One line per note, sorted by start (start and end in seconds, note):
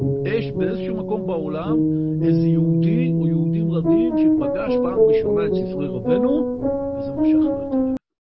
0.00 0.55 C#3
0.55 1.65 F#3
1.65 2.19 D#3
2.19 3.84 E3
3.84 4.10 E4
4.10 4.37 D#4
4.40 4.66 C#4
4.66 4.94 B3
4.95 5.22 A3
5.24 5.49 G#3
5.49 6.04 F#3
6.04 6.59 B3
6.62 7.17 C#4
7.17 7.43 D#4
7.43 7.70 C#4
7.70 7.97 C4